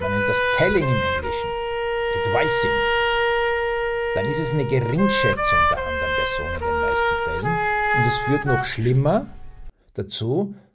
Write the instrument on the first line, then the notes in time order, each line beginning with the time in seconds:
oboe
0.00 B4
0.80 C5
1.22 A#4
4.97 C5
5.36 D5
5.76 C5
6.60 A#4
7.43 G#4
8.45 F#4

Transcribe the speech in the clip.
Man nennt das Telling im Englischen. Advising, dann ist es eine Geringschätzung der anderen Person in den meisten Fällen und es führt noch schlimmer dazu,